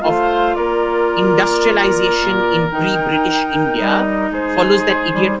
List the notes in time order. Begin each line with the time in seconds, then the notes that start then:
0.00 A3 F4 C5 F5
0.54 A#3 A#4 D5
2.20 A#2
2.71 D#3 D#4 G5
3.78 G3 D#5
4.31 G#3 G#4 C5
5.13 G3